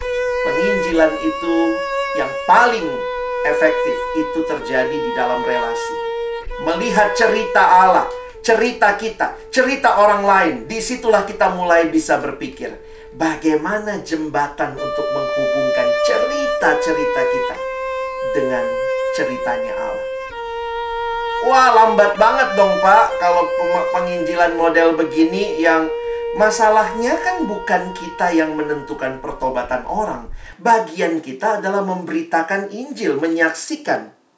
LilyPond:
\new Staff \with { instrumentName = "violin" } { \time 4/4 \tempo 4 = 65 b'4 cis''2 b'4~ | b'4 ais'2 b'4~ | b'4 a'2.~ | a'1 |
d''2 b'4 c''4~ | c''2 ais'2 | d''4 c''4. ais'4.~ | ais'1 | }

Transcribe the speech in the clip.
Penginjilan itu yang paling efektif itu terjadi di dalam relasi. Melihat cerita Allah, cerita kita, cerita orang lain, di situlah kita mulai bisa berpikir bagaimana jembatan untuk menghubungkan cerita-cerita kita dengan ceritanya Allah. Wah, lambat banget dong, Pak. Kalau penginjilan model begini yang masalahnya kan bukan kita yang menentukan pertobatan orang. Bagian kita adalah memberitakan Injil, menyaksikan